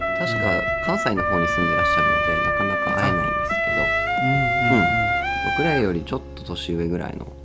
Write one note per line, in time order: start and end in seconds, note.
0.00 1.15 E5
1.15 3.48 D5
3.48 4.06 E5
4.06 5.22 F5
5.22 5.80 G5